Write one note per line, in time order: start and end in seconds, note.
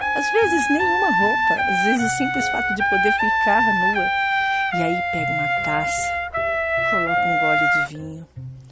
0.00 0.79 G#5
0.79 1.58 A5
1.58 1.97 G5
1.98 2.77 F#5
2.79 3.18 G5
3.18 3.94 A5
3.94 4.72 G5
4.72 6.29 F5
6.33 7.07 E5
7.07 7.86 F5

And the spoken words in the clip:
Às vezes nenhuma roupa, às vezes o simples fato de poder ficar nua. E aí pega uma taça, coloca um gole de vinho